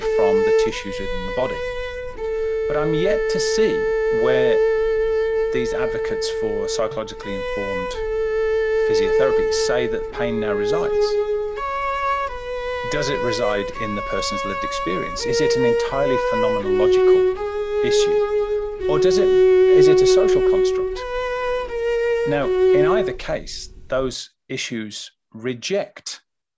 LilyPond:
\new Staff \with { instrumentName = "viola" } { \time 4/4 \tempo 4 = 83 a'4 b'2 a'4~ | a'1~ | a'2 b'4 a'4~ | a'2 gis'2 |
cis''4 b'2 cis''4~ | cis''4 ais'4 b'4 fis'4 | gis'2 fis'2~ | fis'4 b'4 ais'4 fis'4 | }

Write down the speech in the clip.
from the tissues within the body. But I'm yet to see where these advocates for psychologically informed physiotherapy say that pain now resides. Does it reside in the person's lived experience? Is it an entirely phenomenological issue? Or does it is it a social construct? Now, in either case, those issues reject